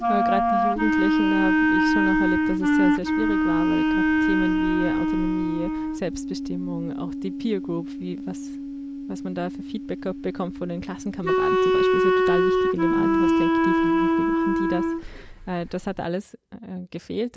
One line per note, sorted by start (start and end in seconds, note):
0.00 0.75 A#3
0.76 2.60 D#4
2.60 2.97 D4
3.03 5.99 D#4
5.99 11.24 C#4
11.24 12.74 F#4
12.75 15.00 E4